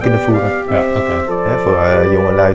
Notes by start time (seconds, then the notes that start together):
0.00 B3 G4 D5 G5
0.33 F5
0.66 C4 C5 E5
1.26 F3 A4 D5
1.88 G3 G4 B4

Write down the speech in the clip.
kunnen voeren. Ja, oké. Voor eh, jonge lui